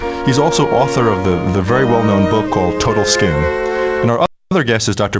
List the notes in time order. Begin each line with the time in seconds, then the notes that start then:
0.00 A#3 C#4 F4 A#4
1.22 G#3
1.63 G3 D#4 A#4
1.69 D#5
2.45 G#3 G#4 C5
2.88 F4
3.24 A3 F#4
3.33 C5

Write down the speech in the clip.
He's also author of the, the very well known book called Total Skin. And our other guest is Dr.